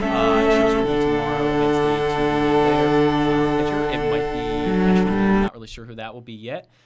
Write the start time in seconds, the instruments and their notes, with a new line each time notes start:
0.00 cello A3, viola C#4, violin A4 E5
0.83 cello D3, viola D4, violin F#5
4.65 cello F#3
5.09 cello G3